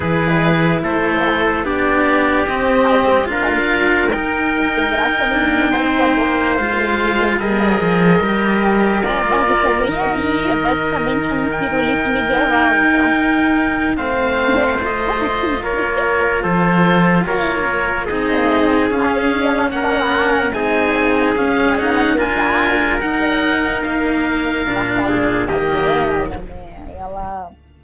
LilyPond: <<
  \new Staff \with { instrumentName = "oboe" } { \time 4/4 \tempo 4 = 73 b'4 c''4 d''4 dis''4 | f''4 g''2. | f''4 dis''2 d''4 | dis''2 g''2~ |
g''4 f''4 dis''4 cis''4 | c''4 cis''4 dis''4 f''4 | fis''4 gis''4 f''8 fis''8 gis''4 | fis''4 f''2 dis''4 | }
  \new Staff \with { instrumentName = "trumpet" } { \time 4/4 gis'4 a'4 g'2 | ais'2. c''4~ | c''4 ais'2.~ | ais'1~ |
ais'4 c''2 ais'4 | a'4 ais'4 gis'2 | ais'4 gis'2 ais'4~ | ais'2~ ais'8 gis'8 g'4 | }
  \new Staff \with { instrumentName = "cello" } { \time 4/4 e'2 d'4 c'4 | f'4 dis'2. | f'4 gis'4 g'4 f'4 | dis'1~ |
dis'4 c'4 f'2~ | f'2 dis'4 cis'4~ | cis'4 dis'4 cis'8 dis'8 f'4 | dis'2 d'4 ais4 | }
  \new Staff \with { instrumentName = "cello" } { \time 4/4 e4 a4 b4 c'4 | d'4 dis'4. d'8 c'8 ais8 | gis4 g8 f8 g4 ais4 | dis2. dis'4~ |
dis'4 a2 ais4 | f4 ais4 c'4 cis'4 | ais4 c'4 cis'4 d'4 | dis'4 ais4 ais,4 dis4 | }
>>